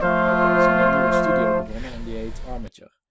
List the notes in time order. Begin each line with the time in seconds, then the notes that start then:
0.00 F3 A3 F4 C5